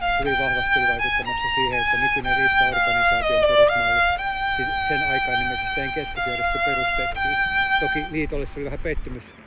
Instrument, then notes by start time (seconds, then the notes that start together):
violin
0.00 F5
0.25 G5
0.99 G#5
1.25 A#5
1.71 G#5
2.24 G5
2.72 F5
3.21 D#5
3.44 D5
3.69 F5
4.18 G5
6.16 F5
7.14 G5